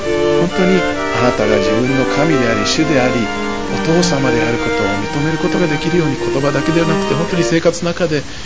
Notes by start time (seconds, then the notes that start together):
0.00 D3 F4 A4 D5
0.48 D4 A4 D5 F5
0.73 C5
0.94 G4 A#4 E5
1.19 C#4
1.37 D4 F#4 A4 D5
1.63 C4 E4
1.83 B3 D4 G4 G5
2.07 F5
2.30 C4 E5
2.52 A#3
2.75 A3 C5 F5
3.19 G#3 D4 A#4
3.67 G3 G5
3.89 F3
4.13 D#3 D#4
4.56 A#3 F5
4.81 D4
5.01 D#3 D#4 G5
6.16 F4 A#5
6.39 D#4 G4
6.60 D#5
6.84 G3
7.05 G#3
7.30 A#3 F4 D5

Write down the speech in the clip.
本当にあなたが自分の神であり主でありお父様であることを認めることができるように言葉だけではなくて本当に生活の中で